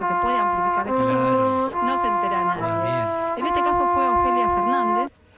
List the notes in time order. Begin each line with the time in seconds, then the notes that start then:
0.00 F4
0.87 C4
1.71 F4
2.59 E4
3.40 F4